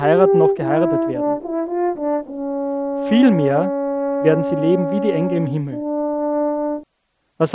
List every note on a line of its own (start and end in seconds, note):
0.00 0.56 G4
0.56 1.12 E4
1.12 1.41 D4
1.43 1.66 E4
1.66 1.95 F4
1.95 2.24 D4
2.26 5.69 C#4
5.70 6.83 D4